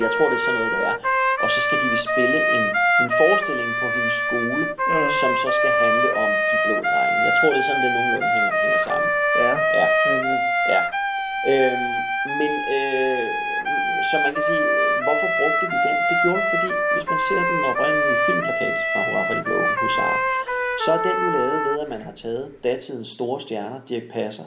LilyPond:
\new Staff \with { instrumentName = "trumpet" } { \time 4/4 \tempo 4 = 88 ais'4. c''8 d''4 dis''4 | f''8 dis''8 d''2 c''4 | d''4 dis''4 f''4 g''4 | f''8 dis''8 d''4 dis''4 f''4 |
g''2 gis''2 | g''4 d''4 e''4 f''4 | e''8 d''8 c''4 d''4 e''4~ | e''8 d''8 c''4 b'8 a'4. | }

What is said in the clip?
Jeg tror, det er sådan noget, det er. Og så skal de vi spille en, en forestilling på hendes skole, mm. som så skal handle om de blå drenge. Jeg tror, det er sådan, det nogenlunde hænger, hænger sammen. Ja. Ja. Men, ja. Øhm, men øh, så man kan sige, hvorfor brugte vi den? Det gjorde vi, fordi hvis man ser den oprindelige filmplakat fra Hurra for de blå husar, så er den jo lavet ved, at man har taget datidens store stjerner, Dirk Passer,